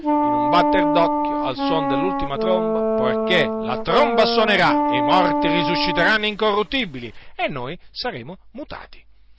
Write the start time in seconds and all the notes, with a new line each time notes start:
0.00 D4
1.52 C#4
2.30 A3
3.85 A#3
4.63 D4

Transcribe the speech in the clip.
in un batter d'occhio, al suono dell'ultima tromba, perché la tromba suonerà e i morti risusciteranno incorruttibili e noi saremo mutati